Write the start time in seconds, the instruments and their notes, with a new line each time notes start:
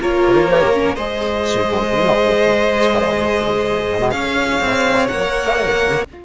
0.00 cello A#3, viola F4, violin A#4 C#5
0.50 viola G4
0.73 viola C#4
0.95 cello G#3, viola G#4, violin C5 D#5
4.10 cello C#4, violin C#5 F5
4.60 cello C4
5.07 cello A#3, viola A#4, violin F#5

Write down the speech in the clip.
それぐらいですね。習慣というのは大きな力を持ってるんじゃないかなと思います、まあ、そこからですね